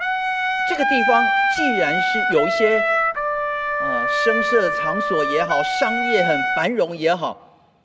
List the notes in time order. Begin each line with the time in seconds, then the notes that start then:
0.00 F#5
0.79 G5
1.55 F#5
2.36 E5
3.15 D5
5.48 F#5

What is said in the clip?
这个地方既然是有一些啊、声色场所也好，商业很繁荣也好，